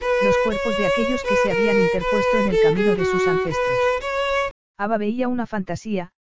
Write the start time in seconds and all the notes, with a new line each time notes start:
0.01 B4
0.50 C#5
1.24 B4
1.48 A#4
2.00 B4
2.50 A4
2.76 G#4
2.98 F#4
3.50 B4
4.00 C#5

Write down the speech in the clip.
los cuerpos de aquellos que se habían interpuesto en el camino de sus ancestros. Ava veía una fantasía,